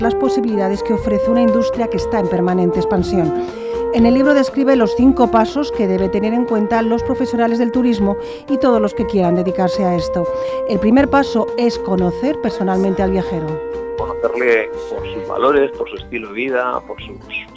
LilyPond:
\new Staff \with { instrumentName = "horn" } { \time 4/4 \tempo 4 = 119 g'4 a'8 ais'8 c''4. ais'8~ | ais'4 a'4 f'4 ais'4 | c''4 ais'4 f'4 ais'4~ | ais'1~ |
ais'8. c''4 ais'8 dis''8 c''4~ c''16~ | c''4.~ c''16 ais'2~ ais'16~ | ais'1~ | ais'1 | }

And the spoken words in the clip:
las posibilidades que ofrece una industria que está en permanente expansión. En el libro describe los cinco pasos que debe tener en cuenta los profesionales del turismo y todos los que quieran dedicarse a esto. El primer paso es conocer personalmente al viajero. Conocerle por sus valores, por su estilo de vida, por sus